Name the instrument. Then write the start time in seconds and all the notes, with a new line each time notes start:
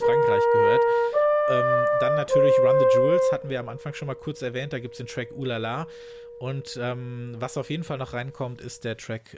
horn
0.00 A#4
1.13 D5
2.29 C5
3.40 A#4